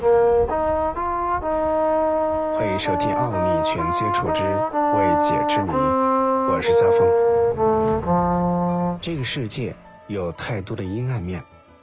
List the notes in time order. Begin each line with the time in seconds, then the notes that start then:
0.00 A#3
0.49 D#4
0.95 F4
1.42 D#4
2.83 D4
3.31 D#4
3.78 F4
4.26 D#4
4.71 D4
5.71 C4
6.62 A#3
7.55 A3
8.04 F3